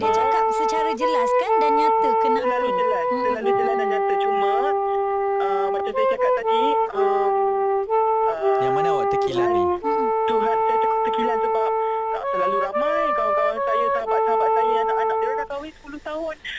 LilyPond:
\new Staff \with { instrumentName = "saxophone" } { \time 4/4 \tempo 4 = 124 a'2 b'4 a'4~ | a'4 b'2 g'4~ | g'1~ | g'16 c''8 b'8 a'4 g'4.~ g'16~ |
g'16 a'4 g'2 f'8.~ | f'16 a'2.~ a'8.~ | a'4~ a'16 cis''4 d''4.~ d''16 | cis''4 a'2. | }